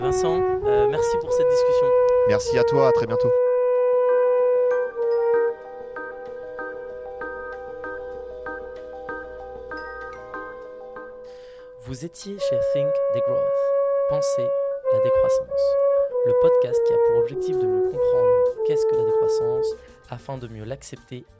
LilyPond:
\new Staff \with { instrumentName = "horn" } { \time 4/4 \tempo 4 = 97 fis'4 gis'8 ais'8 b'2 | ais'4 b'2. | ais'4 b'2.~ | b'1~ |
b'1 | cis''1 | c''4 cis''4 b'4 ais'4 | fis'4 b'4 a'2 | }